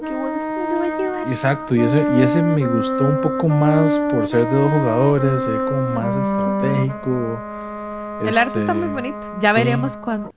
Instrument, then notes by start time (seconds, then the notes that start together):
bassoon
0.00 D#4
1.75 D4
2.59 C4
3.46 D4
4.29 D#4
5.16 C4
6.00 G3
6.87 G#3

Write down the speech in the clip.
que vos me lo voy a llevar. Exacto, y ese, y ese me gustó un poco más por ser de dos jugadores, se como más estratégico. El arte está muy este, bonito. Ya veremos